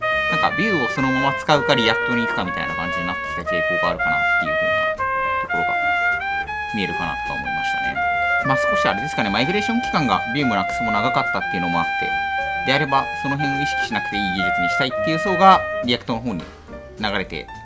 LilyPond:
\new Staff \with { instrumentName = "trumpet" } { \time 4/4 \tempo 4 = 121 dis''4 d''4 c''4 ais'4~ | ais'4 cis''2 dis''4 | f''4 dis''4 c''4 f''4~ | f''8 g''8 gis''2 g''4 |
f''4 d''4 g''2~ | g''4 f''2 g''4~ | g''2 gis''4 g''4 | gis''8 g''8 f''4 dis''2 | }